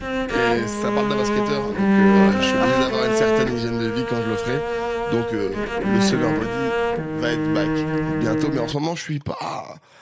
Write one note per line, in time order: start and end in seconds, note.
0.01 0.29 C4
0.29 0.55 A#3
0.55 1.72 G#3
1.77 2.32 G3
2.32 2.89 C4
2.89 3.47 A3
3.48 5.52 A#3
5.53 5.66 G#3
5.66 5.81 A#3
5.83 6.12 G3
6.13 6.42 D#3
6.42 6.97 A#3
6.97 8.72 D#3